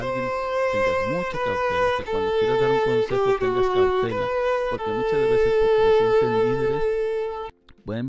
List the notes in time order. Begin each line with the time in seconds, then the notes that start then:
0.00 C5
1.33 B4
2.06 A4
3.09 G4
3.40 F#4
4.09 B4
4.77 A4